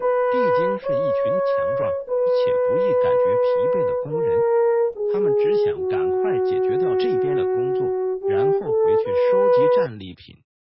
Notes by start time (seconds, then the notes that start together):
0.00 B4
0.82 C#5
2.07 B4
4.09 A#4
4.95 G#4
5.75 F#4
8.21 G4
8.65 A4
9.04 B4